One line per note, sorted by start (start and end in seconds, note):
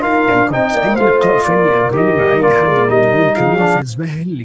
0.00 0.26 D#4
0.00 0.48 F4
0.00 0.48 A#4
0.00 0.50 F5
0.28 0.52 D4
0.48 0.73 C4
0.48 0.98 D#4
0.48 0.72 D#5
0.48 0.95 G5
0.73 0.97 A#3
0.73 0.93 D5
0.93 1.45 A3
0.93 1.40 C5
0.93 1.19 F5
0.99 1.92 F4
1.21 1.43 D#5
1.43 1.90 A#3
1.43 3.36 A#4
1.43 1.91 D5
1.90 2.13 D#3
1.90 2.40 G4
1.96 2.42 D#5
2.19 2.40 G3
2.40 2.64 A#3
2.40 2.88 F4
2.40 2.89 D5
2.65 2.89 G#3
2.88 3.36 G3
2.88 3.58 D#4
2.88 3.35 D#5
3.35 3.82 F3
3.35 3.82 G#4
3.35 3.82 F5
3.58 3.82 D4